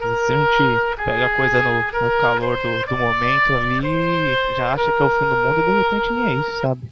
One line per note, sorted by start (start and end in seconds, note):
0.00 0.95 A#4
0.97 1.93 G#4
1.93 2.40 A#4
2.41 2.87 C5
2.87 3.82 D5
3.82 4.77 C5
4.77 6.67 A#4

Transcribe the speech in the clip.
Se a gente pega a coisa no, no calor do, do momento ali, já acha que é o fim do mundo e de repente nem é isso, sabe?